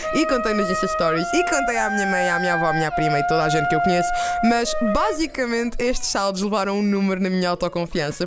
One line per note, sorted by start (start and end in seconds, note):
0.00 1.15 D#5
1.15 1.73 F5
1.73 2.88 G5
2.89 4.62 F5
4.62 5.19 D#5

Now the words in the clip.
e contei nos Insta Stories e contei à minha mãe, à minha avó, à minha prima e toda a gente que eu conheço. Mas basicamente estes saldos levaram um número na minha autoconfiança.